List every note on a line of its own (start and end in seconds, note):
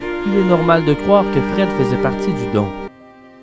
0.00 0.97 A#3
0.00 2.88 D4
0.00 0.98 F4
0.00 2.88 A#4
0.97 2.88 G3
0.97 2.88 G4